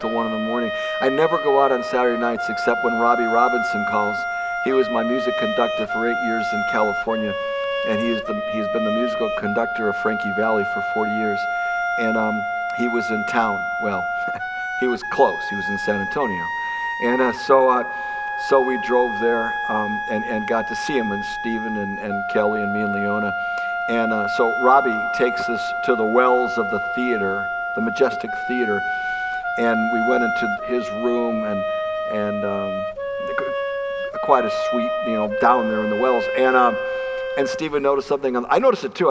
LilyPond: \new Staff \with { instrumentName = "clarinet" } { \time 4/4 \tempo 4 = 51 dis''2 f''2 | dis''4 f''4 cis''4 dis''4 | f''1~ | f''16 fis''8 gis''4 ais''4 gis''4~ gis''16~ |
gis''2~ gis''8. f''4~ f''16~ | f''1 | fis''4 f''4 dis''2 | cis''4 dis''4 c''2 | }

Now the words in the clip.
till 1 in the morning. I never go out on Saturday nights except when Robbie Robinson calls. He was my music conductor for eight years in California, and he, is the, he has been the musical conductor of Frankie Valli for 40 years. And um, he was in town. Well, he was close. He was in San Antonio. And uh, so, uh, so we drove there um, and, and got to see him, and Stephen and, and Kelly and me and Leona. And uh, so Robbie takes us to the wells of the theater, the Majestic Theater, and we went into his room and and um, quite a suite, you know, down there in the wells. And um, and Stephen noticed something. I noticed it too.